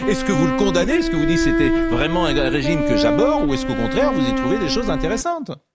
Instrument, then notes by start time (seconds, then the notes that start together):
viola
0.00 C4
0.89 E4
2.61 D4
3.47 C4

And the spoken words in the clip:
Est-ce que vous le condamnez? Est-ce que vous dites c'était vraiment un régime que j'aborde Ou est-ce qu'au contraire vous y trouvez des choses intéressantes?